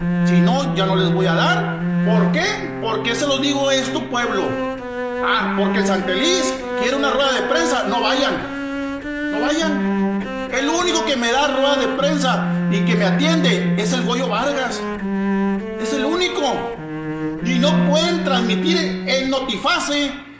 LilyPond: \new Staff \with { instrumentName = "cello" } { \time 4/4 \tempo 4 = 100 f4 e2 f4 | c2. c'4 | b4 g4 c'4 b8 a8 | b4 c'4 cis'4 d'4 |
g4 c'8 ais8 a8 ais8 c'4 | f1 | ais8 gis8 g4 a4 ais4 | dis4 f4 fis2 | }